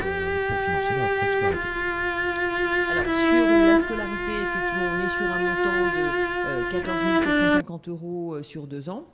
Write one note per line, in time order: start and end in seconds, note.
0.00 1.52 G4
1.53 3.04 F4
3.05 3.80 E4
3.80 6.84 F4
6.85 7.23 E4
7.25 7.61 D4